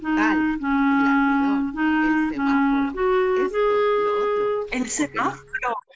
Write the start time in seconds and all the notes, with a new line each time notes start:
0.00 D#4
0.59 C#4
1.73 D#4
2.34 C#4
2.93 F#4
3.50 G#4